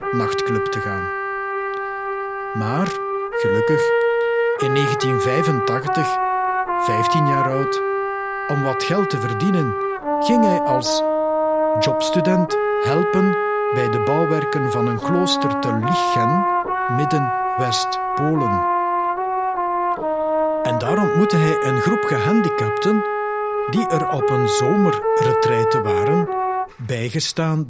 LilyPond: \new Staff \with { instrumentName = "trombone" } { \time 4/4 \tempo 4 = 72 g'1 | ais'4. gis'8 g'4 fis'4 | f'4 g'2. | d'4 dis'2 gis'4~ |
gis'2 cis'4 f'4 | fis'2 f'4 fis'8 f'8 | dis'4 gis'2.~ | gis'8 fis'8 gis'4 a'4 gis'8 fis'8 | }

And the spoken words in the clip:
nachtclub te gaan. Maar, gelukkig, in 1985, 15 jaar oud, om wat geld te verdienen, ging hij als jobstudent helpen bij de bouwwerken van een klooster te Lichen, midden West-Polen. En daar ontmoette hij een groep gehandicapten die er op een zomerretraite waren, bijgestaan